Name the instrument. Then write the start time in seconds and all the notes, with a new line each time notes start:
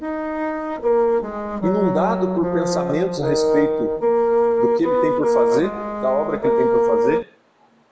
bassoon
0.00 D#4
0.81 A#3
1.21 G#3
1.60 F#3
2.40 F3
3.20 D#3
3.99 A#3
4.83 B3
5.21 A#3
5.60 G#3
6.41 A#3